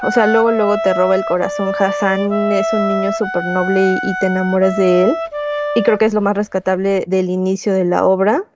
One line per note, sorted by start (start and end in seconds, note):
0.00 0.44 F#5
0.44 1.37 E5
1.37 2.29 D5
2.29 3.20 E5
3.20 4.59 F#5
4.60 5.29 E5
5.31 6.00 D5